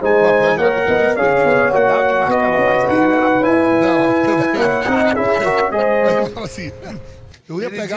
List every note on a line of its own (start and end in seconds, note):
0.00 0.57 G#3
0.00 0.59 D#4
0.00 0.57 C5
0.00 0.57 G#5
0.57 0.85 A#3
0.57 1.18 A#4
0.57 0.86 C#5
0.57 1.14 F#5
0.87 1.16 B3
0.87 1.15 D#5
1.15 1.44 C#4
1.15 1.72 G#4
1.15 2.29 C#5
1.15 1.73 F5
1.44 1.72 B3
1.72 2.27 A#3
1.72 3.42 F#4
1.72 2.30 F#5
2.27 2.56 B3
2.27 4.57 B4
2.27 2.87 D#5
2.57 2.86 C#4
2.88 3.44 D#4
2.88 3.43 F#5
3.42 4.85 E4
3.42 4.56 E4
3.42 4.58 G#5
4.56 4.85 A#3
4.56 4.85 C#5
4.56 5.15 F#5
4.85 5.15 C4
4.85 5.15 D#4
4.85 5.13 D#5
5.13 5.71 C#4
5.13 5.44 E4
5.13 5.42 G#4
5.13 5.71 E5
5.43 5.71 F#4
5.43 5.72 A#4
5.71 6.28 G#3
5.71 6.28 G#4
5.71 6.32 C5
5.71 6.28 D#5